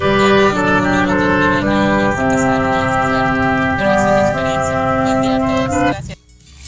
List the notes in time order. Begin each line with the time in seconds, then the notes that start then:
0.00 G3 G4 B4 D5
0.52 F#3 D4 A4
0.83 G4
1.07 A4 C5
1.59 G3 G4 B4
2.14 C3 C4 E5
3.78 G3 B3 D5
4.31 C4 E5
5.41 C5
5.66 D4 B4 F5